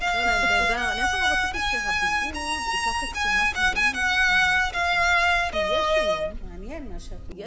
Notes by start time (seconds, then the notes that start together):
0.00 F5
0.76 F#5
1.53 G#5
2.34 A#5
3.14 G#5
3.55 F#5
3.75 G#5
3.93 F#5
4.73 F5
5.52 D#5